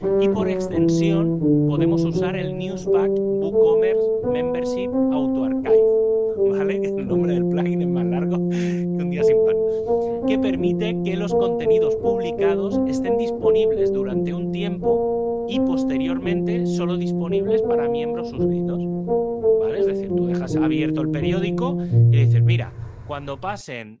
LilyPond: \new Staff \with { instrumentName = "tuba" } { \time 4/4 \tempo 4 = 85 g8 fis8 e4 d8 e8 fis4 | g4 a4 b4 c'4 | a4 g4 f2~ | f4 a4 ais8 c'8 f4 |
ais8 a8 ais8 g8 c'8 ais8 a8 g8 | f4 ais4 c'4 f4~ | f8 g16 a16 ais4 f4 ais8 a8 | g8 f8 dis4 f4 ais,4 | }